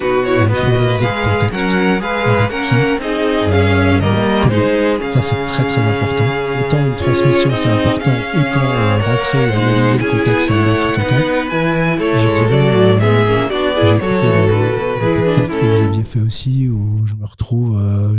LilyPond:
<<
  \new Staff \with { instrumentName = "violin" } { \time 4/4 \tempo 4 = 120 b'8 cis''8 dis''4 f''4 fis''4 | f''4 fis''4 dis''4 f''4 | dis''4 c''4 f''2~ | f''2 cis''4 dis''4 |
f''2 fis''2 | gis''4 fis''2 gis''4 | cis''4 d''4 e''4 d''4 | cis''4 b'2 a'4 | }
  \new Staff \with { instrumentName = "violin" } { \time 4/4 fis'4 b'2 ais'4 | b'4 ais'4 gis'2 | ais'4 gis'2.~ | gis'1~ |
gis'4 cis''2 c''4 | gis'4 cis''4 b'2 | a'2 gis'4 fis'8 gis'8 | a'2 gis'4 e'4 | }
  \new Staff \with { instrumentName = "viola" } { \time 4/4 dis'8 e'8 fis'4 gis'4 cis'4 | gis'4 cis'4 dis'4 cis'4 | ais4 dis'4 cis'2~ | cis'2 f'4 dis'4 |
cis'4 gis'4 ais'4 dis'4 | e'2 dis'4 e'4~ | e'4 fis'4 b8 cis'8 d'8 e'8 | fis'2 e'8 d'8 cis'4 | }
  \new Staff \with { instrumentName = "cello" } { \time 4/4 b,4 b8 ais8 gis4 fis4 | gis4 ais4 c'4 cis'4 | g4 gis4 cis2~ | cis2 cis'4 c'4 |
cis'4. c'8 ais4 gis4 | cis'8 b8 a4 b4 e4 | a8 gis8 fis4 gis8 ais8 b4 | fis8 e8 d8 b,8 e4 a,4 | }
>>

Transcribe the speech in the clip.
Euh, il faut analyser le contexte, avec qui, euh, comment? Ça, c'est très très important. Autant une transmission, c'est important, autant euh, rentrer et analyser le contexte, ça l'est tout autant. Et je dirais j'ai écouté les, les podcasts que vous aviez fait aussi, où je me retrouve, euh,